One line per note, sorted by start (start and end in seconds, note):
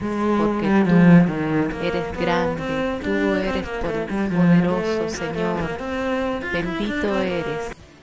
0.01 0.64 G#3
0.64 0.85 G3
0.85 1.27 F3
1.27 1.70 D#3
1.71 2.14 A#3
2.14 2.57 B3
2.58 3.00 C4
3.02 3.45 D4
3.45 3.63 C4
3.63 3.85 A#3
3.86 4.07 A3
4.10 4.30 G3
4.30 4.69 F3
4.69 5.12 A3
5.16 5.34 A#3
5.34 5.55 A3
5.60 5.79 A#3
5.79 6.42 C4
6.42 6.63 F4
6.64 6.85 E4
6.86 7.08 D4
7.09 7.28 C4
7.28 7.71 A#3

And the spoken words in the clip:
porque tú eres grande, tú eres poderoso, Señor. Bendito eres.